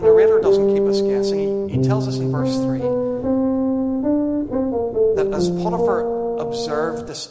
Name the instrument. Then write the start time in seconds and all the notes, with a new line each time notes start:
tuba
0.01 A3
0.42 G3
1.72 C3
2.36 C4
2.79 B3
3.22 C4
4.02 D4
4.51 C4
4.71 A#3
4.93 A3
5.14 G3
5.36 F3
5.76 A#3